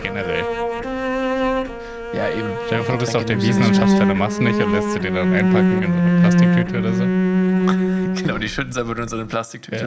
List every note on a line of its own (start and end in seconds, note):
0.00 0.83 A#3
0.83 1.65 C4
1.65 3.32 A#3
3.32 4.16 G3
4.16 4.99 G#3
4.99 5.82 F#3
5.82 6.65 F3
6.67 8.33 F#3